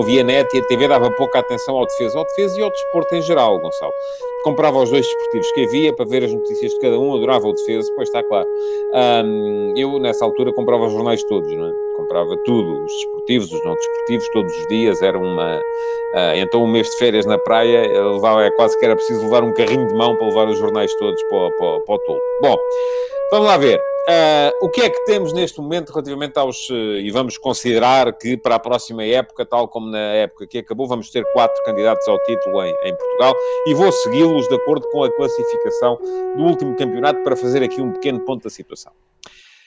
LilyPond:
\new Staff \with { instrumentName = "horn" } { \time 4/4 \tempo 4 = 50 b'4. cis''2 b'8 | ais'4 gis'2.~ | gis'2.~ gis'16 ais'8.~ | ais'2~ ais'16 b'4 a'8.~ |
a'2~ a'16 b'4 cis''8.~ | cis''16 b'4 a'2~ a'8.~ | a'2 cis''4. b'8~ | b'4 ais'4 fis'2 | }